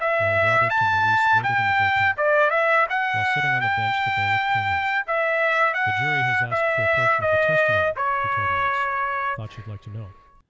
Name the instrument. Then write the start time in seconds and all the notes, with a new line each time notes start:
trumpet
0.00 E5
0.69 A5
1.43 G5
2.17 D5
2.50 E5
2.89 F#5
3.60 G5
5.07 E5
5.74 F#5
6.50 E5
7.21 D#5
7.96 C#5